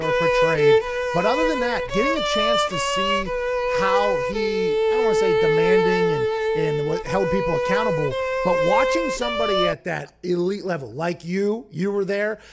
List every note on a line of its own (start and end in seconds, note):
0.01 0.55 B4
0.55 0.80 A4
0.80 1.88 B4
1.89 2.15 C#5
2.15 2.70 D5
2.70 3.24 C#5
3.25 4.33 B4
4.33 7.03 A4
7.05 8.10 B4
8.10 9.18 C5
9.21 9.73 D5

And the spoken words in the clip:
were portrayed. But other than that, getting a chance to see how he I don't want to say demanding and and held people accountable, but watching somebody at that elite level like you, you were there.